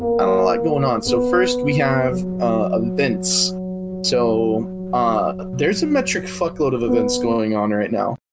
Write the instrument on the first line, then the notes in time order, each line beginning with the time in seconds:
tuba
0.00 A#3
1.06 B3
2.10 F#3
6.87 B3